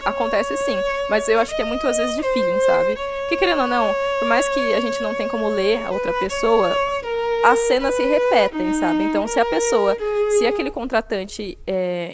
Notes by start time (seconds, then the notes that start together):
0.00 C#5
1.48 D#5
2.22 C5
2.96 C#5
5.91 B4
6.29 C#5
7.02 A#4
7.80 B4
8.52 D#4
9.25 A#4
9.98 G#4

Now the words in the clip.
acontece sim, mas eu acho que é muito às vezes de feeling, sabe? Porque querendo ou não, por mais que a gente não tem como ler a outra pessoa, as cenas se repetem, sabe? Então, se a pessoa, se aquele contratante, é,